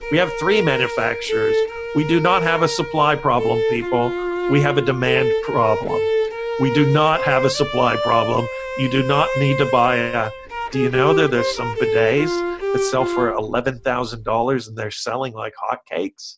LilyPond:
\new Staff \with { instrumentName = "violin" } { \time 4/4 \tempo 4 = 143 ais'2. a'4 | ais'1 | a'4 f'2. | a'4 ais'4 a'4 ais'4~ |
ais'4 c''4 d''2 | c''1~ | c''4 ais'8 gis'8 g'4 c''8 ais'8 | a'4 f'4 g'4 f'4 | }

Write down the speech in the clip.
We have three manufacturers. We do not have a supply problem, people. We have a demand problem. We do not have a supply problem. You do not need to buy a. Do you know that there's some bidets that sell for $11,000 and they're selling like hotcakes?